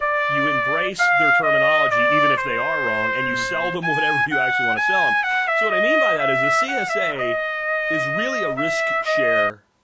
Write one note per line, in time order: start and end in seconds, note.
0.00 0.94 D5
0.98 1.42 F5
1.42 1.90 D#5
1.90 2.37 D5
2.37 3.79 C5
3.81 4.29 G#5
4.30 4.76 F#5
4.76 5.23 G#5
5.23 5.47 F#5
5.47 5.70 E5
5.70 6.18 D#5
6.18 6.66 E5
6.67 6.89 F#5
6.89 7.13 E5
7.18 8.56 D#5
8.56 9.03 E5
9.05 9.50 D#5